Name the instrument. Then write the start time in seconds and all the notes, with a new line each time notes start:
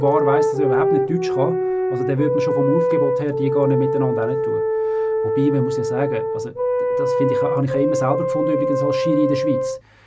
horn
0.00 A4
0.54 G4
1.07 F#4
2.17 B4
3.29 A4
6.55 B4
7.67 C5